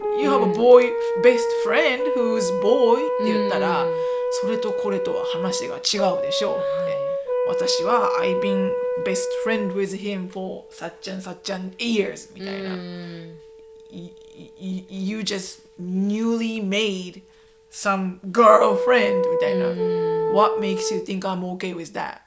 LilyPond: \new Staff \with { instrumentName = "horn" } { \time 4/4 \tempo 4 = 91 gis'4 ais'2 b'4~ | b'1~ | b'4 cis''2 b'4~ | b'2. a'4~ |
a'1~ | a'1~ | a'1 | b'2 a'2 | }